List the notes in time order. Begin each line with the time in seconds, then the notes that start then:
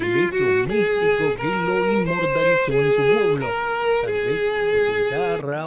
0.00 F4
0.31 F#4
0.69 G#4
1.37 A#4
2.05 C5
2.69 G#4
3.40 A#4
4.05 G#4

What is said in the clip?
el hecho místico que lo inmortalizó en su pueblo. Tal vez fue su guitarra